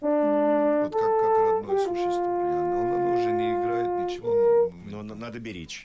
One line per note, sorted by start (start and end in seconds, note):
0.02 0.91 D4
0.91 1.62 A4
1.67 1.86 G4
1.86 4.22 F4
4.23 4.71 A#4